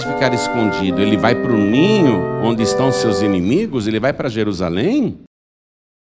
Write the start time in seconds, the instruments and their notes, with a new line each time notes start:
0.00 tuba B3, trombone D4, horn G#4, trumpet F5
0.46 horn G4
0.84 trombone G3, tuba C4, trumpet D#5
1.71 tuba C3, trombone A3, horn F#4
2.55 tuba G3, trombone B3, horn G4, trumpet D5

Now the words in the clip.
de ficar escondido, ele vai para o ninho onde estão seus inimigos, ele vai para Jerusalém.